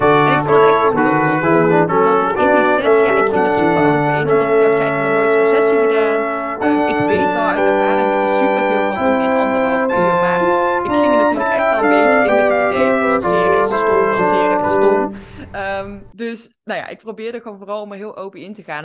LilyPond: <<
  \new Staff \with { instrumentName = "trumpet" } { \time 4/4 \tempo 4 = 127 d''4 cis''4 b'2 | a'4 d''4 e''4 fis''4~ | fis''4 e''2.~ | e''2 fis''4 a''4 |
g''1~ | g''4 a''2 ais''4 | a''8 g''8 f''4 g''8 f''8 e''4 | d''4 c''2 b'4 | }
  \new Staff \with { instrumentName = "horn" } { \time 4/4 a'2. gis'4 | a'8. gis'16 fis'4 a'2~ | a'1~ | a'1 |
b'2. c''4~ | c''2. d''4 | e''4 d''2 c''8 b'8 | a'2. g'4 | }
  \new Staff \with { instrumentName = "trombone" } { \time 4/4 fis'4 e'4 fis'4 e'8 d'8 | cis'4 d'4 cis'4 d'4~ | d'4 cis'2.~ | cis'2 d'2~ |
d'2. e'4~ | e'4 f'2. | e'4 a'4 g'2 | f'4 e'4 d'2 | }
  \new Staff \with { instrumentName = "tuba" } { \time 4/4 d4 a4 dis4 e4 | fis4 b4 a8 g8 fis8 e8 | d4 a2.~ | a2 d'4 fis4 |
g2. c'4~ | c'4 f4 f'4 d'4 | cis'4 d'8 c'8 b4 c'4 | f8 g8 a8 g8 fis4 g4 | }
>>